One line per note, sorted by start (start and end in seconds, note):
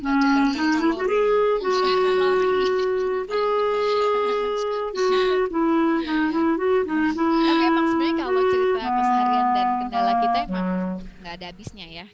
0.00 0.55 C#4
0.55 0.79 D#4
0.79 0.93 E4
0.96 1.07 F#4
1.07 1.60 G#4
1.60 3.26 F#4
3.28 4.93 G#4
4.93 5.48 F#4
5.50 6.04 E4
6.04 6.31 D#4
6.31 6.57 E4
6.57 6.85 F#4
6.85 7.12 D#4
7.14 8.24 E4
8.24 8.79 F#4
8.80 9.90 B3
9.90 10.45 A#3
10.46 11.01 F#3